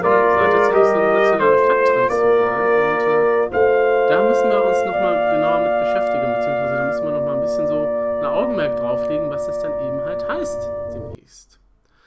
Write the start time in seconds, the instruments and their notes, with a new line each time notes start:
0.00 tuba A#3, trombone F4, horn A#4, trumpet D5
0.39 tuba G#3
0.72 tuba G3, trombone G4, trumpet D#5
1.39 tuba A3, trombone F4, trumpet C5, horn C5
2.09 tuba A#3, horn A#4, trumpet D5
3.50 tuba A3, horn C5, trumpet F5
4.91 tuba A#3, horn D5
6.99 trumpet A#5